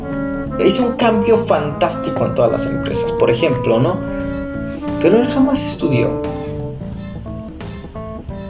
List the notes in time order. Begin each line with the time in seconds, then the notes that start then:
0.00 C#4
0.49 C4
0.98 A#3
1.45 G#3
1.90 C4
2.45 C#4
2.92 A#3
3.37 B3
3.86 C#4
4.79 D4
5.78 D3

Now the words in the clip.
Hizo un cambio fantástico en todas las empresas, por ejemplo, ¿no? Pero él jamás estudió.